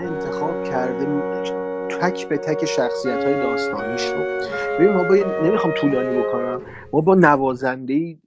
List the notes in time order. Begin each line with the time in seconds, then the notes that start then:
0.00 F#3 C#4 A#4 F#5
2.34 A#4 C#5
3.04 C#4 G#4 F5
3.76 A#3 F#4 F#5
4.48 G#3 G#4 F5
5.18 F#3 A#4 D#5
5.89 G#3 G#4 C5
6.45 F#4